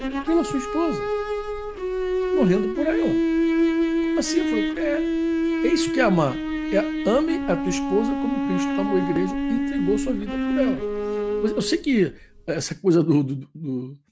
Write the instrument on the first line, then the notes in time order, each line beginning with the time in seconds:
viola
0.00 C4
0.10 C#4
0.25 G#4
1.77 F#4
2.75 E4
4.24 D#4
4.77 E4
6.27 D#4
7.26 C#4
10.26 C4
10.77 G#3